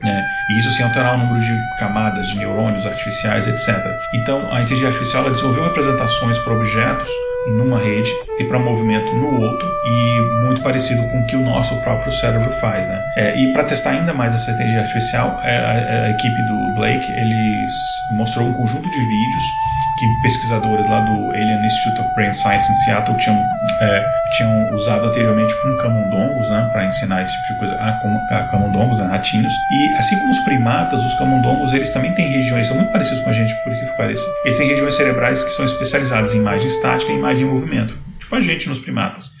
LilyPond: \new Staff \with { instrumentName = "flute" } { \time 4/4 \tempo 4 = 51 g''4 fis''4 e''2 | d''2 b'4 a'4 | d''4 e''2. | fis''1 |
a''4. g''8 fis''4 g''8 fis''8 | e''4 d''4 e''4 fis''4~ | fis''4 g''4 fis''4 e''4~ | e''4 d''4. cis''16 b'16 a'4 | }